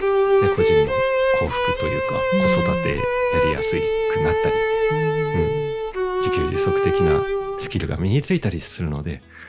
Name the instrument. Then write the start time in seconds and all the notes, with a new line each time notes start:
violin
0.00 G4
0.57 A4
0.87 C5
1.49 B4
1.75 C5
2.96 B4
3.56 A4
5.94 F#4
6.52 G4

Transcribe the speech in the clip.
ね、個人の幸福というか、うん子育てやりやすくなったり、うんうん自給自足的なスキルが身についたりするので、